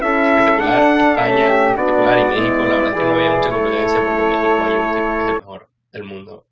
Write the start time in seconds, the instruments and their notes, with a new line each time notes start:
0.00 bassoon C#4, horn E4, flute A4, trumpet E5
0.59 horn D4, bassoon D4, trumpet F#5
1.16 bassoon A3, horn C#4, trumpet E5
1.48 flute G4
1.75 bassoon B3, horn D4, flute F#4, trumpet D5
2.34 bassoon G#3, horn B3, flute E4
2.92 bassoon E3, horn E4, flute G#4
3.50 bassoon A3, flute A4, trumpet C#5